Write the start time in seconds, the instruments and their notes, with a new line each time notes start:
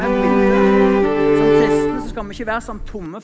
0.00 cello G3, viola B3, violin G4 B4
0.51 viola C4
1.01 cello D3, viola D4, violin A4